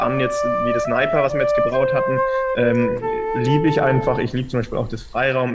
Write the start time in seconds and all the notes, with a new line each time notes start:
0.00 D5
0.84 E5
1.28 D5
1.72 C5
2.56 B4
3.00 A4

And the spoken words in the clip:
an jetzt wie das Sniper, was wir jetzt gebraut hatten, ähm, liebe ich einfach. Ich liebe zum Beispiel auch das Freiraum